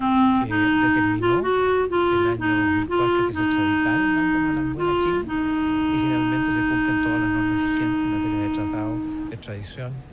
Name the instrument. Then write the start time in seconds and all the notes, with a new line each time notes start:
clarinet
0.00 C4
0.48 D#4
1.19 F4
1.42 F#4
1.89 F4
2.38 D#4
2.87 F4
3.32 D#4
4.76 F4
5.26 D#4